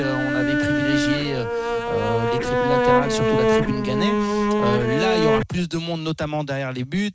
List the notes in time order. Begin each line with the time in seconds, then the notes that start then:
0.00 D4
1.21 A#3
2.43 B3
3.03 A3
3.64 G#3
4.81 A3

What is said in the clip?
on avait privilégié les tribunes latérales, surtout la tribune Gannet. là, il y aura plus de monde, notamment derrière les buts.